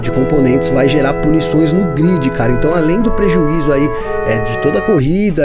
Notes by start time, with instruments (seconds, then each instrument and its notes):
0.00 tuba E3, trombone B3, horn G#4, trumpet E5
2.00 trombone E4, trumpet B4
2.99 tuba A3, horn A4, trumpet C#5
4.01 tuba G#3, trombone F#4, trumpet D#5
4.50 tuba F#3